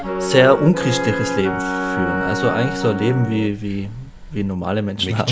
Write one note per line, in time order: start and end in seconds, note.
0.00 0.72 F#3
0.00 0.70 C#4
0.00 0.72 F#4
0.00 0.71 A#4
0.71 1.42 F3
0.71 3.51 C#4
0.71 1.43 G#4
0.71 1.41 B4
1.43 3.52 F#3
1.43 3.52 F#4
1.43 3.52 A#4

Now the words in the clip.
sehr unchristliches Leben führen. Also eigentlich so ein Leben wie, wie, wie normale Menschen Mick haben.